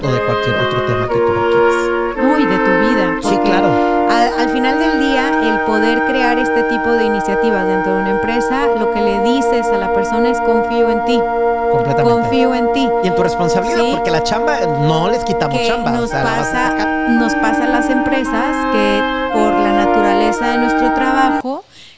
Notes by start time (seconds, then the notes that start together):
0.00 G#3 G#4 C5 D#5
0.55 F#4
1.07 A#3 F4 A#4 C#5
2.14 C4 D#4 A4 C5
3.21 D4 F4 A#4 F5
4.29 D#4 G5
6.43 D#3
8.58 A#3 D4 F5
16.08 D#4 G5
17.14 D4
18.23 C4 C5 G#5
19.28 D4 F4 F5
19.83 A#4
20.34 D#4
20.40 G5
20.93 D4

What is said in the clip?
o de cualquier otro tema que tú requieras. No, y de tu vida. Sí, Porque claro. Al, al final del día, el poder crear este tipo de iniciativas dentro de una empresa, lo que le dices a la persona es confío en ti. Completamente. Confío en ti. Y en tu responsabilidad, Sí. porque la chamba no les quitamos chamba, nos o sea, la vas a pasa, sacar. nos pasa a las empresas que por la naturaleza de nuestro trabajo